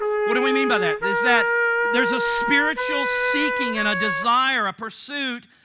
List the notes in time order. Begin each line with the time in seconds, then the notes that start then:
0.00 G#4
1.01 A#4
2.75 B4
3.74 C#5